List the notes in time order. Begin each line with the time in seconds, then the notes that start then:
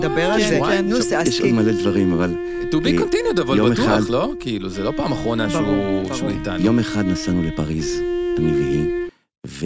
0.01 F4
4.73 D#4
5.37 D4
6.05 D#4
7.80 F4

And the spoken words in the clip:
דבר על זה? נו, שבוע- יש. עוד מלא דברים, אבל To be אה, continued, אבל בטוח, לא? כאילו, זה לא פעם אחרונה. שהוא איתנו. יום אחד נסענו לפריז, אני והיא,